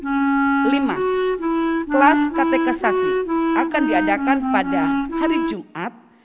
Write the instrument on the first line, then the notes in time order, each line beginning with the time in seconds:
clarinet
0.00 C#4
0.91 F#4
1.38 E4
1.86 D4
2.30 E4
2.80 F#4
3.24 E4
3.69 D#4
4.14 C#4
4.38 C4
4.61 C#4
5.08 E4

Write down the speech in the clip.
5. Kelas katekesasi akan diadakan pada hari Jumat